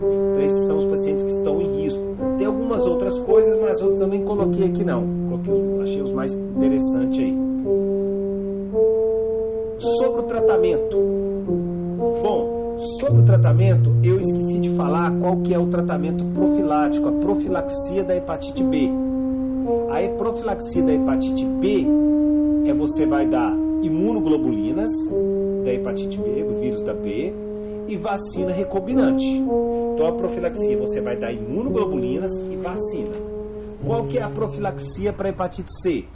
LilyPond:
\new Staff \with { instrumentName = "tuba" } { \time 4/4 \tempo 4 = 55 g2 c'8 b8 a8 g8 | f4 g4 c'4 g4 | a4 ais8 a8 g8 f8 ais4 | ais,4 f2 d'4 |
cis'4 c'4 ais4 c'4 | d'4 dis'2 g4 | gis2 cis'8 c'8 ais4 | gis4 fis4 gis4 cis4 | }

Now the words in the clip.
Então, esses são os pacientes que estão em risco. Tem algumas outras coisas, mas outras eu nem coloquei aqui não. Coloquei os, achei os mais interessantes aí. Sobre o tratamento. Bom, sobre o tratamento, eu esqueci de falar qual que é o tratamento profilático, a profilaxia da hepatite B. A profilaxia da hepatite B é você vai dar imunoglobulinas da hepatite B, do vírus da B, e vacina recombinante. Então a profilaxia você vai dar imunoglobulinas e vacina. Qual que é a profilaxia para hepatite C?